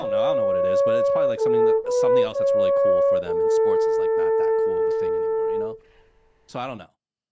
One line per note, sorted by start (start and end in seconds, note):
0.00 1.37 C#5
1.37 1.83 A4
1.84 2.30 B4
2.32 3.24 C#5
3.25 5.79 A4